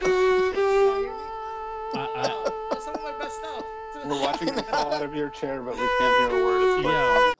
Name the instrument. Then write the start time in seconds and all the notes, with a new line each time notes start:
violin
0.01 F#4
0.54 G4
1.06 A4
5.77 B4
6.30 F#4
6.84 B4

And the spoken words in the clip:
Look, can you not hear me? I, I, Oh, that's some of my best stuff. We're watching you fall out of your chair, but we can't hear a word. It's quite yeah, funny.